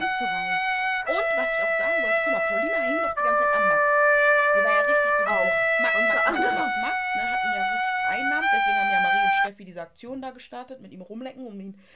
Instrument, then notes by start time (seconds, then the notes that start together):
trumpet
0.00 F#5
1.06 E5
3.16 D5
5.26 E5
6.34 F#5
8.41 G5